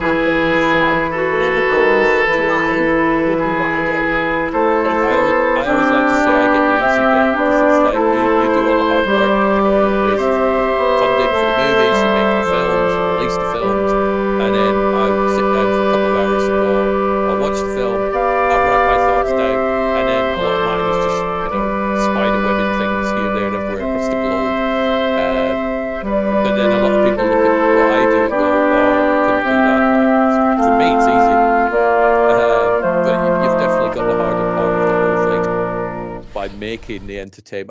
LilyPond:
<<
  \new Staff \with { instrumentName = "flute" } { \time 4/4 \tempo 4 = 53 b'1 | c''4 d''4 e''8 d''8 c''4 | d''4 e''2 d''4~ | d''1 |
f''4 e''4 d''2~ | d''4 e''2 d''4 | c''4 d''4 e''4 f''4 | d''4 c''4 ais'2 | }
  \new Staff \with { instrumentName = "oboe" } { \time 4/4 gis'4 a'2 gis'4 | a'4 g'2 a'8 c''8~ | c''8 b'8 c''2. | b'1 |
d''4 c''2 b'4~ | b'4 c''2 b'4 | a'4 g'2 f'4~ | f'4. dis'8 d'2 | }
  \new Staff \with { instrumentName = "clarinet" } { \time 4/4 e'4 fis'4 e'2~ | e'4 d'4 c'8 d'8 e'4 | g'2 a'2 | g'1~ |
g'2 a'4 g'4~ | g'2.~ g'8 f'8 | e'4 d'4 c'2 | ais4 a4 f2 | }
  \new Staff \with { instrumentName = "bassoon" } { \time 4/4 e4. dis8 e2 | a8 b8 c'8 b8 c'8 b8 a4 | g4 c'8 b8 a8 g8 f4 | g1 |
b4 c'4 f4 g4~ | g4 c'2 g4 | a4 b4 c'4 a4 | ais4 f4 ais,2 | }
>>